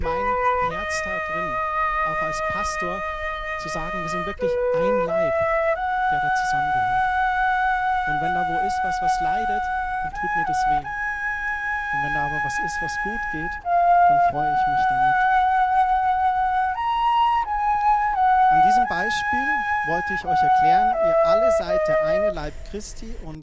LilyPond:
\new Staff \with { instrumentName = "flute" } { \time 4/4 \tempo 4 = 86 b'4 dis''2.~ | dis''2~ dis''16 b'4 e''8.~ | e''16 fis''2.~ fis''8.~ | fis''2~ fis''8 gis''8 fis''8 gis''8~ |
gis''2.~ gis''8 f''8~ | f''8 fis''2.~ fis''8 | ais''4 gis''4 fis''4 gis''4~ | gis''4 fis''4 e''4 dis''4 | }